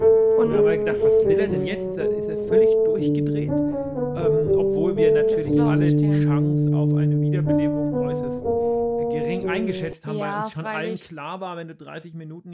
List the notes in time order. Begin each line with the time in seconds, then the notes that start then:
0.00 A3
0.51 G#3
0.99 A3
1.24 G3
1.49 F#3
1.98 G#3
2.49 A3
2.98 D3
3.47 D4
3.71 C#4
3.95 B3
4.20 A3
4.47 G3
4.96 A3
5.46 D3
7.46 D4
7.92 B3
8.44 A#3
9.41 F#3